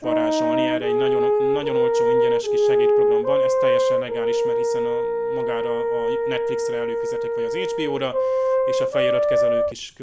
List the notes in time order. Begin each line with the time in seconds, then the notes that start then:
0.02 D#4
0.80 G#4
1.62 A#4
2.43 G#4
3.23 C5
4.07 A#4
8.12 C5
8.92 D5